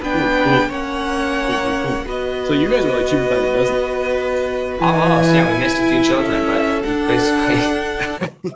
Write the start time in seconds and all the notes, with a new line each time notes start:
0.00 B3 D4 B4 G5
0.68 A#3 C#4 C#5 F#5
2.05 B3 F#4 B4 D#5
4.78 E3 E4 G#5
5.46 E4
6.15 C#4 A4 E5
6.82 D4 F#5